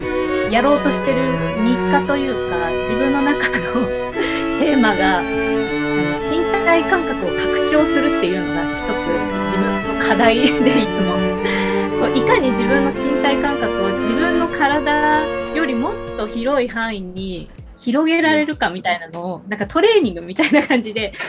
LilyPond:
<<
  \new Staff \with { instrumentName = "violin" } { \time 4/4 \tempo 4 = 116 b'8 cis''8 dis''4 cis''2 | dis''1 | e''4 fis''4 g''8. fis''4~ fis''16 | e''2 d''4 e''4 |
fis''2 e''2 | fis''8 e''8 d''4 ais'4 a'4 | ais'4 c''4 d''4 dis''4 | cis''1 | }
  \new Staff \with { instrumentName = "violin" } { \time 4/4 fis'4 b'2 ais'4 | b'1 | a'1~ | a'1~ |
a'4 b'2 a'4~ | a'2~ a'8 g'8 fis'4 | g'4 f'2.~ | f'1 | }
  \new Staff \with { instrumentName = "viola" } { \time 4/4 dis'4 gis'2 fis'4~ | fis'1 | e'4 d'4 cis'4 d'4 | cis'2 fis'4 e'4 |
d'2. cis'4 | d'8 cis'8 d'2.~ | d'4 c'4 ais4 c'4 | ais1 | }
  \new Staff \with { instrumentName = "cello" } { \time 4/4 b8 ais8 gis8 fis8 e4 fis4 | b,2. b4 | cis'4 d'4 a4 d4 | a2 d'4 cis'4 |
d'4 b4 g4 a4 | d4 fis4 g4 d4 | g4 a4 ais4 a4 | ais1 | }
>>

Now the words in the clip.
うやろうとしてる日課というか自分の中のテーマがあの身体感覚を拡張するっていうのが一つうん。自分の課題でいつも。こういかに自分の身体感覚を自分の体よりもっと広い範囲に広げられるかみたいなのをなんかトレーニングみたいな感じで